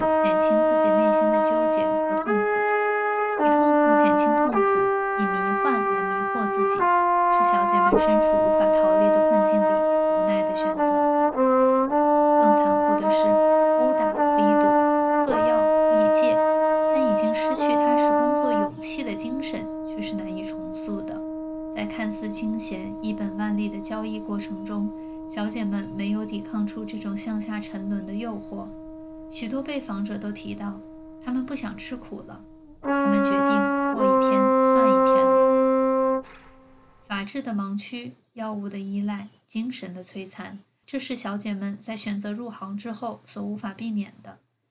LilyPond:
\new Staff \with { instrumentName = "trombone" } { \time 4/4 \tempo 4 = 53 dis'2 gis'4 d'4 | g'2 f'4 dis'4~ | dis'4. d'8 c'8 d'4 dis'8~ | dis'8 d'4 dis'2 d'8~ |
d'8 dis'2.~ dis'8~ | dis'1~ | dis'1~ | dis'4 cis'4 c'2 | }